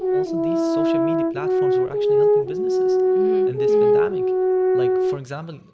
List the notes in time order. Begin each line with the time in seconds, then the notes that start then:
0.00 F#4
0.25 E4
1.34 F#4
1.90 G#4
2.46 F#4
3.54 G#4
4.08 F#4